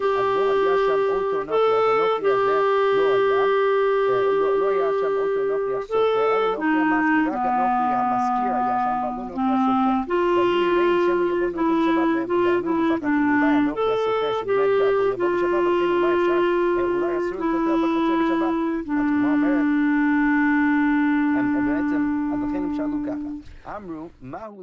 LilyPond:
\new Staff \with { instrumentName = "clarinet" } { \time 4/4 \tempo 4 = 82 g'2 a'4 g'4~ | g'1 | a'4 dis'4 b2~ | b8. c'4 f'2 e'16~ |
e'8. f'8 e'8 d'4 a'4 g'16~ | g'8. f'2. e'16~ | e'4.~ e'16 d'2~ d'16~ | d'1 | }